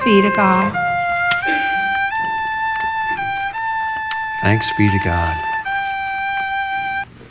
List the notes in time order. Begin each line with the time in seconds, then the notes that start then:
0.00 C5
0.73 F5
1.41 G5
2.10 A5
3.16 G5
3.53 A5
5.64 G5